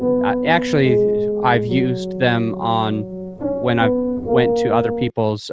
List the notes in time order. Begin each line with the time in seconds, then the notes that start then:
0.00 B3
0.83 G#3
1.68 F#3
3.41 C#4
3.79 B3
4.26 A#3